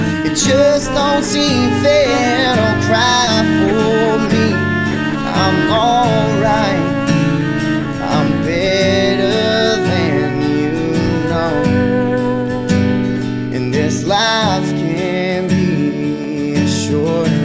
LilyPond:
\new Staff \with { instrumentName = "cello" } { \time 4/4 \tempo 4 = 146 dis'4 cis'4 c'8 dis'8 gis'4~ | gis'4 cis'8 dis'8 f'2 | dis'4 cis'8 dis'8 cis'8 dis'8 f'4 | dis'8 cis'8 dis'4 cis'2~ |
cis'2 dis'4 cis'4~ | cis'4 fis'2.~ | fis'2. b4~ | b1 | }